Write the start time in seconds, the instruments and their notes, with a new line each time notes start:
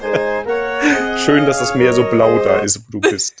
0.00 tuba G#3, trombone D#4, violin C5, clarinet G#5
0.45 tuba A#3, trombone A#4, violin C#5, clarinet F#5
0.90 tuba C4, trombone G#4, violin D#5
1.33 tuba C#4, clarinet F5
1.56 violin C#5
1.78 tuba F#3, trombone A#4, clarinet D#5
2.20 tuba G#3, trombone G#4, violin C5
2.44 trombone F#4